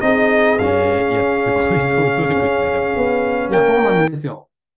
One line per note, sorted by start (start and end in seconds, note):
0.00 0.60 C4
0.00 0.58 D#4
0.00 3.52 G#4
0.00 0.58 D#5
0.58 4.08 C#4
0.58 1.75 C#4
0.58 3.49 F5
1.75 2.34 C#3
2.34 2.92 C#4
2.96 3.50 B3
3.50 4.08 A#3
3.50 4.08 A#4
3.50 4.08 G5